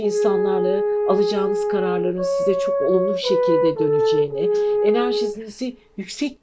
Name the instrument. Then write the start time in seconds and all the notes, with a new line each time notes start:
horn
0.00 G#4
2.16 C#5
3.23 B4
3.76 A4
4.29 G#4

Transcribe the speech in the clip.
insanlarla alacağınız kararların size çok olumlu bir şekilde döneceğini, enerjinizi yüksek